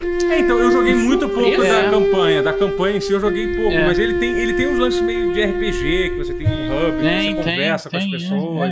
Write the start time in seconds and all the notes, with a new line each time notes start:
0.01 F4
1.07 G4
3.24 F4
6.43 D#4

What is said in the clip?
É, então, eu joguei muito pouco da É. campanha. Da campanha em si eu joguei pouco, É. mas ele tem, ele tem uns lances meio de RPG, que você tem um hub, que Tem, você tem, conversa com as tem, pessoas.